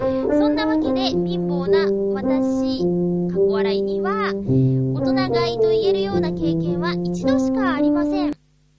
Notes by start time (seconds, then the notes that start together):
0.00 C4
0.29 D4
0.55 D#4
0.84 C4
1.11 F3
1.65 G3
2.22 C4
2.78 F3
3.34 G3
4.47 C3
4.98 C4
5.30 A#3
5.56 A3
5.82 G3
6.13 F3
6.38 E3
6.65 F3
7.22 C4
7.76 D4